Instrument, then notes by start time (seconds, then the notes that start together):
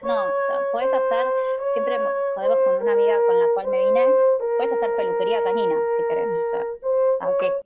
horn
0.01 C#5
0.80 C5
1.58 C#5
2.41 C5
2.80 A#4
3.63 C5
4.39 A#4
6.82 C5
7.21 C#5